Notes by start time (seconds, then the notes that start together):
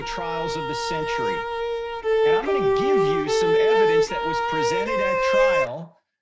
0.00 A#4
2.02 A4
2.45 G4
3.26 A4
4.08 A#4
4.85 C5